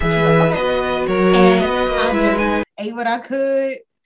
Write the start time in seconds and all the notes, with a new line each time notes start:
0.00 E3 G#4 B4 E5
0.52 B3 F#4 D#5
1.07 F#3 A#4 C#5
1.59 B3 B4 D#5
1.87 A#3
2.10 G#3 E4 E5
2.38 D#4 G#5